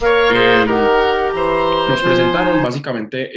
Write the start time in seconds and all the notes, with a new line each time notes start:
0.00 A#3 A#4 C#5 F5
0.33 G#4 C5
0.66 D#3 G4 A#4 F#5
1.30 E3 C5 A#5
2.01 F3 F4 G#5
2.32 D#4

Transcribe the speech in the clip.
Eh, nos presentaron, básicamente